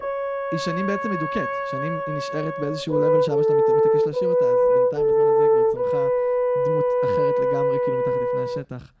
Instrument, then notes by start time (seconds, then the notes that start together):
horn
0.00 C#5
2.88 B4
3.28 A4
4.12 B4
4.94 A4
5.75 B4